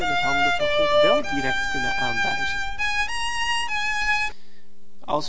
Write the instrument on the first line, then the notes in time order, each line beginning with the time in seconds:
violin
0.00 F5
0.59 D5
1.23 G5
2.78 G#5
3.08 A#5
3.68 G#5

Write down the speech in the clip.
en het handelen van God wel direct kunnen aanwijzen. Als